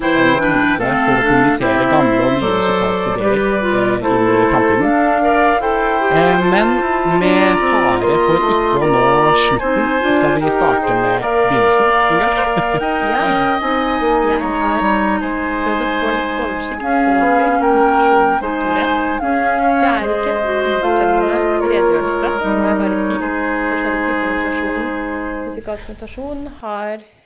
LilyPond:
<<
  \new Staff \with { instrumentName = "flute" } { \time 4/4 \tempo 4 = 75 g''4 f''4 e''4 d''4~ | d''4 c''4 f''4 g''4 | a''4 ais''4 c'''4 ais''4 | gis''4 g''4 f''2 |
g''4 gis''4 ais''4 gis''4~ | gis''4 f''4 g''4 gis''4 | f''4 dis''4 f''8 dis''8 cis''4 | dis''8 cis''8 c''2. | }
  \new Staff \with { instrumentName = "oboe" } { \time 4/4 c''8 b'8 a'4 g'8 c''4. | b'4 a'4. d''8 c''4~ | c''4 d''4 dis''4 d''4 | c''4 ais'8 c''8 d''2 |
dis''2 cis''4 c''4~ | c''4 gis'4 ais'4 c''4 | gis'8 cis''8 c''2 ais'4~ | ais'4 gis'2. | }
  \new Staff \with { instrumentName = "clarinet" } { \time 4/4 e'8 d'8 c'8 d'8 e'4 a'4 | g'8 f'8 e'4 d'8 ais'8 a'8 g'8 | f'1 | dis'8 f'8 g'8 gis'8 ais'2~ |
ais'4 dis'2.~ | dis'4 cis'2 dis'4 | cis'4 gis'8 fis'8 f'2 | dis'1 | }
  \new Staff \with { instrumentName = "bassoon" } { \time 4/4 e4 a4 c'4 fis4 | g4 a4 d'4 e'4 | f'8 e'8 d'8 c'8 ais8 a8 ais4 | c'8 d'8 dis'4 ais2 |
dis'8 cis'8 c'8 ais8 gis8 g8 gis4~ | gis4 cis'8 b8 ais4 gis4 | cis'4 gis4 a4 ais8 gis8 | g4 gis2. | }
>>